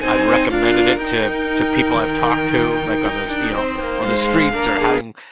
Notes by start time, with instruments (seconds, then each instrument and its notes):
0.00 cello C4, viola D#4, violin C5 G#5
0.49 cello D4, viola F4, violin A#4 F5
0.97 cello D#4, viola D#4, violin G5
1.94 cello D#3
3.07 cello D#4
3.28 cello D4
3.54 cello C4, violin C5
3.78 cello A#3
4.02 cello G#3, violin F5
4.52 cello A#3, viola D4, violin A#4
4.78 violin G#4